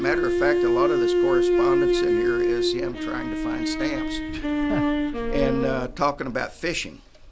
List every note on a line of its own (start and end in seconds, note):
0.00 2.93 F4
2.93 4.40 D#4
4.42 5.13 D4
5.13 5.86 A#3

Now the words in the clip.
Matter of fact, a lot of this correspondence in here is him trying to find stamps and uh, talking about fishing.